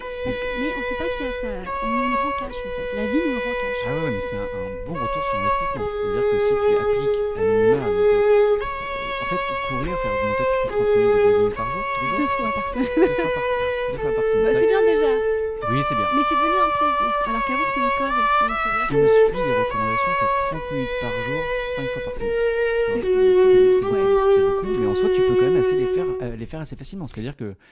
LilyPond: \new Staff \with { instrumentName = "viola" } { \time 4/4 \tempo 4 = 73 b'2 cis''4 b'4~ | b'2 cis''4 gis'4~ | gis'4 a'8 gis'4 cis''4. | c''4 gis'4 cis''4. b'8~ |
b'4 a'2 d''4~ | d''4 cis''4 d''8 e''8 a'8 b'8 | cis''4 b'2 ais'4 | fis'4 g'4 fis'2 | }